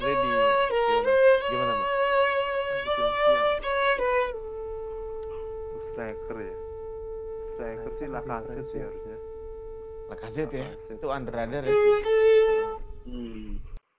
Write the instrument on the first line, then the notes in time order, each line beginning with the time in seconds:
violin
0.00 C#5
0.70 A#4
1.04 C5
1.41 C#5
2.85 D5
3.63 C#5
3.98 B4
4.31 A4
11.66 G#4
12.03 A4